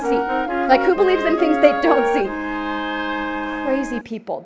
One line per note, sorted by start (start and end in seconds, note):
0.00 0.23 A#3
0.00 0.22 C#4
0.00 0.48 A#4
0.00 0.45 F#5
0.25 0.46 C4
0.25 0.47 D#4
0.45 0.90 C#4
0.45 0.69 F4
0.45 0.68 G#4
0.45 0.89 F5
0.68 0.92 F#4
0.68 0.91 A#4
0.91 1.35 G#3
0.91 1.83 G#4
0.91 1.35 C5
0.91 1.38 D#5
1.35 1.80 C#4
1.35 2.23 C#5
1.35 1.83 F5
1.82 2.23 A#3
1.82 2.24 A#4
1.82 2.25 G5
2.23 4.00 G#3
2.23 4.01 D#4
2.23 4.01 C5
2.23 4.01 G#5